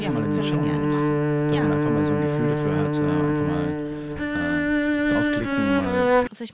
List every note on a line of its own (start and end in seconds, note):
0.00 4.17 D3
4.18 5.43 D4
5.43 5.84 C#4
5.84 6.25 B3